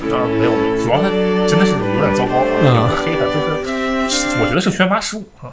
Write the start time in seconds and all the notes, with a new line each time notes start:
0.00 A2 C#4 E4 A4
0.91 F#3 D4 A4 D5
1.78 G3 G4 B4
2.28 A3 C5
2.73 B3 D5
3.62 C4 E5
4.10 D4 F5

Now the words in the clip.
啊，没有没有，主要它真的是有点糟糕啊，嗯也不是黑它，就是是我觉得是宣发失误啊。